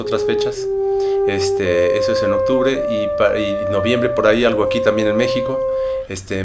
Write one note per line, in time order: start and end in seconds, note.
0.00 0.53 G#4
0.53 1.63 G4
1.63 2.74 C5
2.74 4.40 D5
4.41 6.08 C5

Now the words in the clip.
otras fechas. Este, eso es en octubre y, para, y noviembre por ahí algo aquí también en México, este,